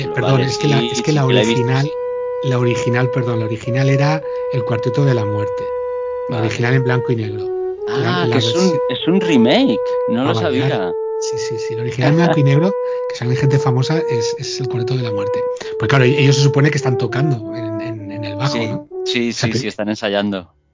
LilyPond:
\new Staff \with { instrumentName = "horn" } { \time 4/4 \tempo 4 = 100 gis'2 ais'4 b'4~ | b'2 cis''4 b'4~ | b'2. ais'4 | fis'4 gis'8 a'8 b'4 a'4 |
b'4 a'2. | b'2 a'4 ais'4 | fis'4 b'4 a'2 | g'8 f'8 e'4 d'4. fis'8 | }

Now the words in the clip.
título. perdón, Vale, es que la, sí, es que sí la que la he visto, original, la original, perdón, la original era El Cuarteto de la Muerte. La Vale. original en blanco y negro. Ah, la- que es un, versión- es un remake. No Ah, lo vale, sabía. Sí, sí, sí. La original blanco y negro, que sale gente famosa, es, es el Cuarteto de la Muerte. Pues claro, ellos se supone que están tocando en, en- en el bajo, sí, ¿no? sí, sea, sí, sí, están ensayando.